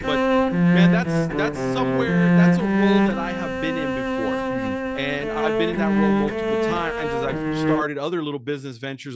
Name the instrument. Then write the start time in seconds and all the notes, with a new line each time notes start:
cello
0.03 C4
0.51 F3
1.04 E3
1.32 D3
1.54 C3
2.07 F3
2.60 G3
3.10 C4
5.20 A3
5.76 G3
6.29 A3
6.76 A#3
7.32 D#3